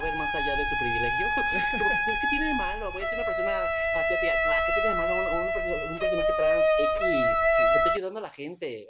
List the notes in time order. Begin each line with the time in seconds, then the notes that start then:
0.00 G#5
3.00 E5
6.00 D#5
6.99 E5